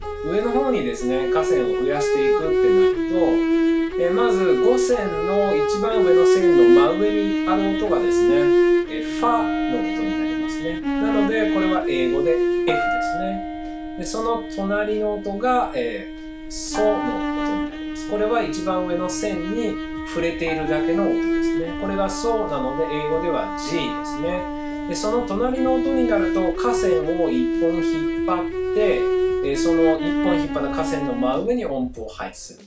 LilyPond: \new Staff \with { instrumentName = "viola" } { \time 4/4 \tempo 4 = 61 gis'4 fis'4 gis'8 fis'8 e'4 | fis'4 gis'4 fis'8 f'8 dis'4 | f'4 dis'2 cis'8 dis'8 | f'4 dis'2.~ |
dis'4 d'4 dis'2~ | dis'4 e'4 d'2~ | d'2 e'4 fis'8 e'8~ | e'4 fis'4 e'8 d'8 cis'4 | }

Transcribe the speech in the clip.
上の方にですね、下線を増やしていくってなると、えーまず5線の一番上の線の真上にある音がですね、えーファの音になりますね。なので、これは英語で F ですね。で、その隣の音が、えーソの音になります。これは一番上の線に触れているだけの音ですね。これがソなので、英語では G ですね。で、その隣の音になると、下線を一本引っ張って、えその一本引っ張った下線の真上に音符を配置する。